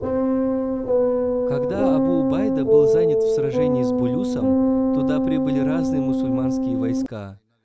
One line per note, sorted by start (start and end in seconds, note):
0.02 0.85 C4
0.85 1.74 B3
1.77 2.65 C4
2.65 3.52 A3
3.52 4.40 B3
4.40 7.04 C4